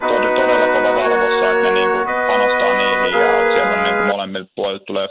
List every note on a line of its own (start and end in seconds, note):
0.00 1.03 B3
0.00 1.03 D#4
0.00 2.06 F#4
0.00 1.02 B4
1.02 2.05 A#3
1.02 3.09 F#4
1.02 2.05 C#5
2.05 3.09 B3
2.05 4.12 B4
2.05 3.09 D#5
3.11 3.63 A#3
3.11 4.12 G#4
3.11 4.12 F5
3.63 4.12 G#3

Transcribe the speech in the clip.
todella kovassa arvossa, että ne niinku panostaa niihin ja siellä on niinku molemmilta puolilta tulee